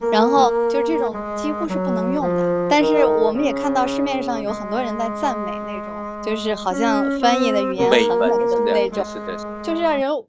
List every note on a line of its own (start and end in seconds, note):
0.00 1.11 A#3
1.12 1.68 G#3
1.68 2.19 F#3
2.19 2.75 F3
2.78 3.32 D#3
3.32 4.43 C#3
4.45 6.68 G#3
6.69 7.19 C#4
7.19 7.75 C4
7.77 8.88 A#3
8.91 10.02 G#3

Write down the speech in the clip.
然后就是这种几乎是不能用的，但是我们也看到市面上有很多人在赞美那种，就是好像翻译的语言很美的那种，是的，就是让人。